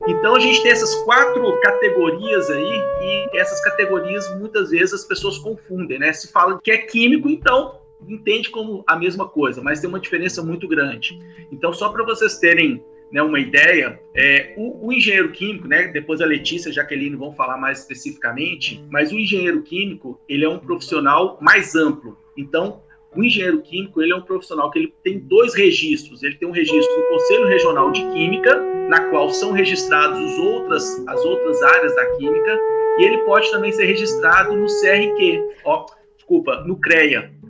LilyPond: \new Staff \with { instrumentName = "horn" } { \time 4/4 \tempo 4 = 54 a'4 b'4 cis''4 d''4 | a'1~ | a'1~ | a'1~ |
a'1~ | a'1 | b'4 fis'2. | b'4 a'2 gis'4 | }